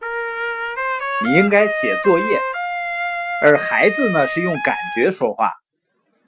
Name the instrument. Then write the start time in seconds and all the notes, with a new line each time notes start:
trumpet
0.01 A#4
0.76 C5
0.99 C#5
1.24 F5
1.56 D#5
2.04 C5
2.53 F5
3.53 D#5
4.54 G#5